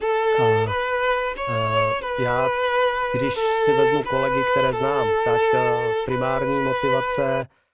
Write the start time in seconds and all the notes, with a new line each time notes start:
0.00 A4
0.66 B4
1.36 C#5
2.01 B4
3.35 A4
4.04 B4
4.72 A4
6.09 B4